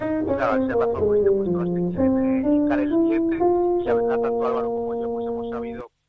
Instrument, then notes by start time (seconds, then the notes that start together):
tuba
0.00 D#4
0.27 C#4
0.50 C4
0.71 A#3
0.98 G#3
1.21 G3
1.45 F3
1.97 C4
2.43 D4
2.90 E4
3.40 F4
3.85 A#3